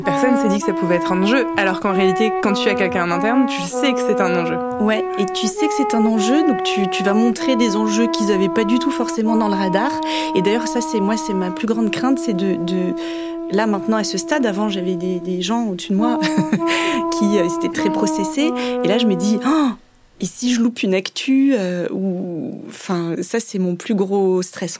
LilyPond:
\new Staff \with { instrumentName = "saxophone" } { \time 4/4 \tempo 4 = 98 cis'4 e'2 fis'4 | b4 cis'4 b2 | fis'4 gis'4 fis'2 | e'2. dis'4~ |
dis'2. e'4~ | e'1~ | e'2 dis'4 e'4~ | e'4 dis'4 b2 | }